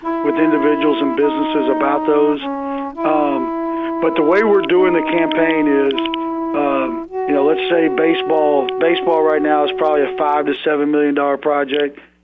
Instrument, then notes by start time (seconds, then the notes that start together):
saxophone
0.02 E4
1.18 D#4
2.36 C#4
2.93 E4
4.71 D#4
5.88 E4
7.05 F#4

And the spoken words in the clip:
with individuals and businesses about those. Um, but the way we're doing the campaign is, um, you know, let's say baseball. Baseball right now is probably a five to seven million dollar project.